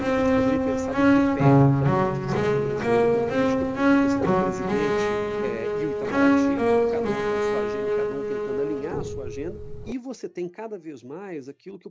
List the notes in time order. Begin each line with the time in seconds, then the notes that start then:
0.00 C4
0.93 C#4
1.40 C#3
1.86 F#3
2.34 G#3
2.82 A#3
3.29 C4
3.75 C#4
4.25 F#3
4.68 G#3
6.11 C#4
6.57 A#3
7.04 G#3